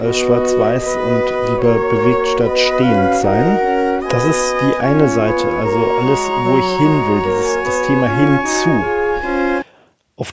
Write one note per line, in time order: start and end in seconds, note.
0.00 0.82 B2
0.00 0.77 B3
0.00 0.80 F#4
0.00 1.57 D#5
0.77 1.63 B3
0.77 4.77 F#4
0.77 1.62 B4
1.57 2.41 A#3
1.57 2.37 C#5
1.63 2.41 C#5
2.41 2.81 B3
2.41 3.21 B4
2.41 2.81 D#5
2.81 3.22 C#4
2.81 3.21 F5
3.21 3.62 D#4
3.21 4.01 A#4
3.21 4.01 F#5
3.62 4.02 C#4
4.01 4.81 B3
4.01 4.81 D#5
4.01 5.63 G#5
4.81 5.21 C#4
4.81 5.62 F4
4.81 9.21 C#5
5.25 5.62 B3
5.62 6.02 A#3
5.62 8.02 F#4
5.62 7.43 A#5
6.03 6.42 G#3
6.42 6.82 F#3
6.82 7.22 G#3
7.22 7.62 A#3
7.43 9.62 G#5
7.62 8.02 B3
8.04 8.43 C#4
8.04 8.42 F4
8.42 8.81 D#4
8.42 8.79 F#4
8.79 9.21 F4
8.79 9.19 G#4
9.22 9.62 C#4
9.22 9.62 F4
9.22 9.62 C5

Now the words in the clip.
als schwarz-weiß und lieber bewegt statt stehend sein. Das ist die eine Seite, also alles, wo ich hin will, dieses, das Thema hinzu. Auf